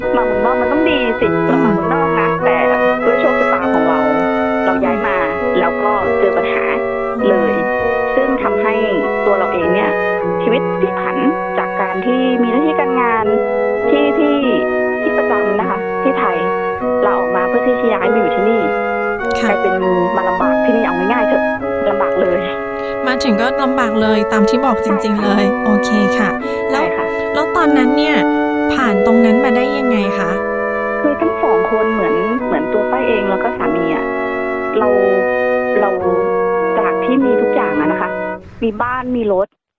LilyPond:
<<
  \new Staff \with { instrumentName = "trumpet" } { \time 4/4 \tempo 4 = 50 b'4. cis''8 dis''8 e''8 fis''4 | e''2 dis''4 e''4 | dis''8 cis''2~ cis''8 e''4 | dis''4 cis''4 dis''4 f''4 |
fis''8 ais''8 gis''4 e''2~ | e''4 d''4 e''4 fis''4 | e''4 d''4 cis''4 b'4 | e''4 dis''4 cis''4 b'4 | }
  \new Staff \with { instrumentName = "horn" } { \time 4/4 fis'4 gis'8 ais'8 b'8 cis''8 dis''4 | cis''2 b'2~ | b'2 ais'4 gis'4 | fis'8 gis'8 ais'4 b'2 |
cis''4 dis''4 cis''2~ | cis''4 b'4 a'2 | b'2 a'4 fis'4~ | fis'2~ fis'8 e'8 dis'4 | }
  \new Staff \with { instrumentName = "trombone" } { \time 4/4 dis'4 e'4 fis'8 gis'8 a'4 | gis'4 g'4 fis'4 e'8 fis'8 | gis'4 fis'2 b8 cis'8 | dis'8 e'8 fis'2 gis'4 |
fis'8 f'8 dis'4 gis'2 | a'4 fis'4 e'4 d'4 | b4 e'2 dis'4 | cis'4 b4 ais4 b8 dis'8 | }
  \new Staff \with { instrumentName = "tuba" } { \time 4/4 b4 e4 b4 c'4 | cis'8 b8 ais4 b8 ais8 gis4 | fis8 f8 fis2 gis8 ais8 | b4 fis4 b4 ais8 gis8 |
ais4 c'4 cis'2 | a4 b4 cis'4 d'4 | gis2 a4 b4 | ais4 b4 fis4 gis8 fis8 | }
>>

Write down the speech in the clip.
มาเมืองนอกมันต้องดีสิเรามาเมืองนอกนะ แต่ด้วยโชคชะตาของเราเราย้ายมาแล้วก็เจอปัญหาเลยซึ่งทำให้ตัวเราเองเนี่ยชีวิตพลิกผันจากการที่มีหน้าที่การงานที่ที่ที่ประจำนะคะ ที่ไทยลาออกมาเพื่อที่จะย้ายมาอยู่ที่นี่กลายเป็นมาลำบากที่นี่เอาง่ายๆเถอะลำบากเลยมาถึงก็ลำบากเลยตามที่บอกจริง ๆ เลย โอเคค่ะแล้วใช่ค่ะแล้วตอนนั้นเนี่ยผ่านตรงนั้นมาได้ยังไงคะคือทั้งสองคนเหมือนเหมือนตัวไฟเองแล้วก็สามีอะเราเราจากที่มีทุกอย่างอะนะคะมีบ้านมีรถ